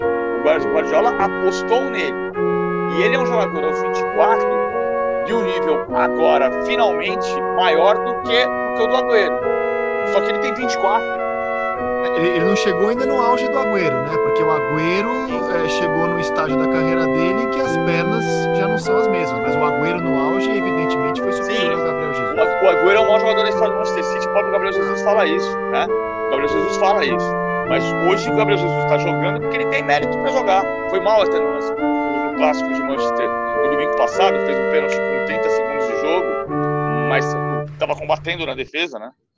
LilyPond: <<
  \new Staff \with { instrumentName = "trumpet" } { \time 4/4 \tempo 4 = 51 ais'2 cis''2~ | cis''4 dis''4 cis''4 dis''4 | e''4 fis''8 e''8 dis''4 e''4 | c''4 d''4 e''4 g''4 |
f''4 e''4 d''8 e''8 f''8 e''8 | d''2 cis''4 d''8 e''8 | f''4 e''2 f''8 e''8 | d''4 e''2 d''4 | }
  \new Staff \with { instrumentName = "horn" } { \time 4/4 f'4 fis'4 gis'8 b'8 ais'8 b'8 | cis''8 ais'8 fis'8 gis'8 ais'4 b'4~ | b'4 cis''4 b'2 | a'4 g'2. |
a'4 g'8 a'8 b'4 c''4~ | c''4 ais'4 a'2~ | a'1 | d''2 cis''4 a'4 | }
  \new Staff \with { instrumentName = "trombone" } { \time 4/4 cis'2 gis'4 fis'4~ | fis'8 e'8 dis'8 e'8 fis'2 | gis'4 fis'2 e'4~ | e'4 d'4 c'4. b8 |
c'8 d'8 e'8 f'8 g'4 a'4~ | a'4 g'4 e'4 f'8 cis'8 | d'4 cis'8 d'8 e'8 cis'8 d'8 e'8 | f'4 ais'4 a'8 g'8 fis'4 | }
  \new Staff \with { instrumentName = "tuba" } { \time 4/4 ais8 gis8 fis4 f4 fis8 gis8 | ais8 fis8 b4 fis4 b4 | ais8 gis8 ais4 b8 a8 gis4 | a4 b4 c'4 e4 |
a8 b8 c'4 b4 a8 g8 | fis4 g4 a8 g8 f8 e8 | d4 a8 b8 cis'8 a8 d'8 c'8 | ais8 a8 g4 a4 d4 | }
>>